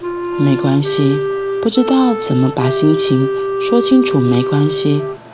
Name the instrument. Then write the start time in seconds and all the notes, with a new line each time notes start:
clarinet
0.00 F4
0.81 G4
1.71 A4
2.57 G4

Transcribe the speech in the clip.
：“没关系，不知道怎么把心情说清楚，没关系。